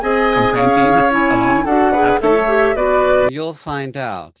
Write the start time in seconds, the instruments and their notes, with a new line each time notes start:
0.00 bassoon C4, clarinet G#4, oboe D#5, flute G#5
0.54 bassoon C#4, oboe C#5, flute F5
1.10 clarinet E4, flute G#5
1.64 bassoon D4, clarinet F#4, oboe A4, flute F#5
1.91 clarinet G#4, oboe B4
2.20 bassoon A3, clarinet A4, oboe C#5, flute E5
2.48 clarinet G4
2.75 bassoon B3, clarinet F#4, oboe B4, flute D5